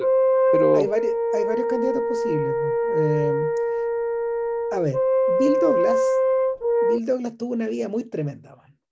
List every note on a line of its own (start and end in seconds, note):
0.00 0.82 C5
0.84 4.92 A#4
4.92 6.56 C5
6.60 6.98 A#4